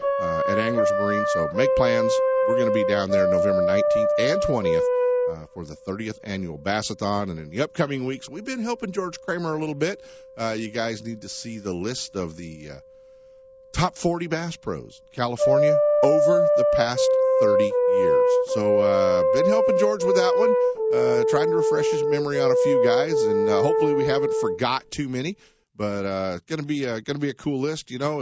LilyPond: \new Staff \with { instrumentName = "horn" } { \time 4/4 \tempo 4 = 78 cis''4 d''4 c''2 | d''2 b'4 c''4~ | c''1~ | c''1~ |
c''1 | d''2 c''4 b'4 | c''2 b'4 a'4~ | a'4 b'4 a'2 | }